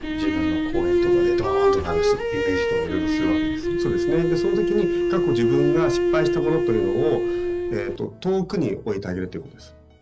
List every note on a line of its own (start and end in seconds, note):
0.02 0.72 D#4
0.72 1.43 F4
1.43 1.79 G4
1.86 2.19 G#4
2.19 2.88 A#4
2.88 3.60 D#4
3.62 7.96 F4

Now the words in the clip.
自分の講演とかでドーンとなるすイメージとかいろいろするわけです。そうですね。で、その時に過去自分が失敗したものというのを、えっ、と、遠くに置いてあげるということです。